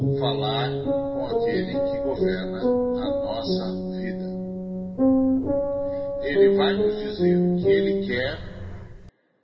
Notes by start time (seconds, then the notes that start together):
0.00 C#3
0.84 C#4
1.30 A#3
1.52 F#3
1.72 C#4
2.18 F#3
2.61 B3
3.03 C#4
3.46 F#3
4.98 C4
5.45 C#4
6.34 G3
6.76 G#3
7.18 F3
7.62 G3